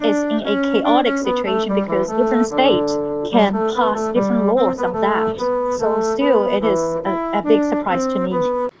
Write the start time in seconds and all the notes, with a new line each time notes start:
0.00 D4
0.43 C#4
0.84 D4
1.04 C#4
1.24 B3
1.45 A3
1.68 G3
1.87 E3
2.07 A3
2.49 D3
3.31 G3
3.52 A3
3.74 B3
3.93 A3
4.14 G3
4.55 C4
4.77 B3
4.92 A3
5.38 B3
5.78 A3
6.18 B3
6.60 E3
7.03 E4
7.43 D4
7.88 C4
8.30 B3